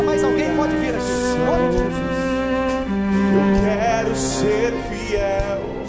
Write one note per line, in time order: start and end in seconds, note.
0.00 0.94 D#4
0.94 1.90 B3
1.90 2.86 C4
2.86 3.83 G3
3.87 4.83 C3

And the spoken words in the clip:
Há mais alguém? Pode vir aqui. Em nome de Jesus. Eu quero ser fiel